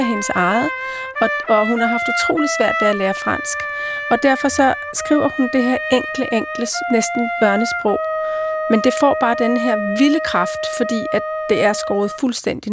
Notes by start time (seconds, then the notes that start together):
0.00 C5
1.14 D5
1.46 E5
1.76 F5
2.36 E5
2.92 D5
4.96 D#5
6.72 F5
7.87 D#5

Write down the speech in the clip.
er hendes eget, og, og hun har haft utrolig svært ved at lære fransk. Og derfor så skriver hun det her enkle, enkle, næsten børnesprog. Men det får bare den her vilde kraft, fordi at det er skåret fuldstændig